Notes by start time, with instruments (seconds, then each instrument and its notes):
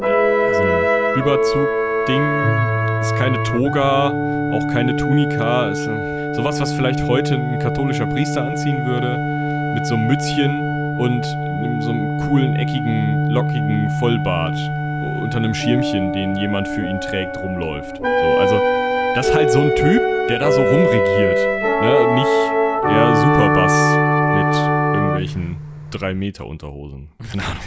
0.00 tuba G#3, trombone E4, horn B4, trumpet E5
1.19 tuba A3, horn A4, trumpet C#5
2.41 tuba A2
3.61 tuba D3, trombone D4, trumpet F#5
15.60 tuba D4
16.81 tuba C#4
18.00 tuba B3, horn B4, trumpet G5
19.19 tuba A3, horn F#4, trumpet F#5
20.41 tuba G3, horn B4, trumpet E5
21.61 tuba A3, trombone C#4, horn A4
22.82 tuba D3, trombone F#4, trumpet D5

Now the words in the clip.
ja, so einem Überzug-Ding, ist keine Toga, auch keine Tunika, ist äh, sowas, was vielleicht heute ein katholischer Priester anziehen würde, mit so einem Mützchen und so einem coolen, eckigen, lockigen Vollbart unter einem Schirmchen, den jemand für ihn trägt, rumläuft. So, also, das ist halt so ein Typ, der da so rumregiert, ne, nicht der Superbass mit irgendwelchen drei Meter Unterhosen.